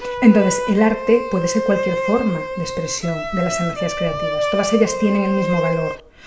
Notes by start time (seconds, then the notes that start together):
0.00 B4
0.75 C5
3.02 E5
3.75 D5
4.84 C5